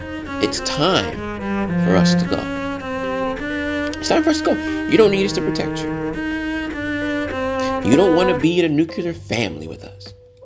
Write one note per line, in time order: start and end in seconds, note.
0.00 0.26 D#4
0.26 0.54 C#4
0.57 0.85 C4
0.85 1.13 A#3
1.13 1.41 G#3
1.41 1.68 G3
1.68 2.24 F3
2.25 2.80 C#4
2.80 3.36 C4
3.39 3.92 D4
3.92 5.04 D#4
5.04 6.14 D#3
6.14 6.70 D#4
6.73 7.29 D4
7.31 7.82 C4
7.82 8.38 B3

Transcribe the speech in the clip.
it's time for us to go. It's time for us to go. You don't need us to protect you. You don't want to be in a nuclear family with us.